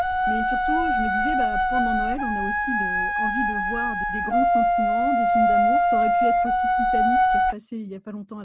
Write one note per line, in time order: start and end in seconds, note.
0.00 2.14 F#5
2.17 4.30 G#5
4.30 6.44 F5
6.44 7.51 F#5